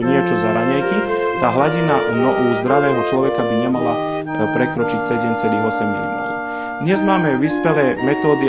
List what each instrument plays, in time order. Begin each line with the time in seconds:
0.01 tuba F3, saxophone F4, trumpet A4, clarinet C5
0.79 tuba G3, trumpet A#4
1.06 tuba A3, trumpet C5
1.34 tuba F3
1.58 tuba A#3, trumpet A#4, clarinet D5
1.87 tuba A3
2.11 tuba G3, saxophone G4, clarinet D#5
2.65 tuba A3, saxophone F4, trumpet C5, clarinet F5
2.91 clarinet D#5
3.17 tuba A#3, trumpet A#4, clarinet D5
3.70 tuba D#3, saxophone G4, clarinet D#5
4.24 saxophone D#4, clarinet G5
4.74 tuba A#3, saxophone D4, clarinet F5
6.86 saxophone D#4, tuba D#4, clarinet G5
7.42 tuba D4, saxophone F4, clarinet G#5
7.95 tuba D#4, saxophone F#4, clarinet A#5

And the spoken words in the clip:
niečo za raňajky, tá hladina u, no, u zdravého človeka by nemala e, prekročiť 7,8 mmol. Dnes máme vyspelé metódy,